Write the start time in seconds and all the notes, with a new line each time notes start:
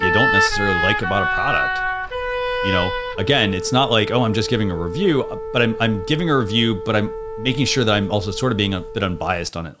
0.00 A4
0.50 G#4
1.02 F#4
2.11 B4
3.15 A4